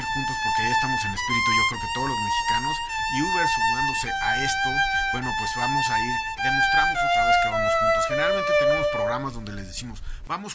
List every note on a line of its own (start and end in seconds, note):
0.00 1.15 A5
1.16 1.29 B5
1.29 1.72 C6
1.73 2.88 A#5
2.88 4.04 A5
4.05 5.21 G5
5.21 6.36 A5
6.37 6.94 G5
6.94 7.51 F5
7.51 8.09 E5
8.09 9.24 D5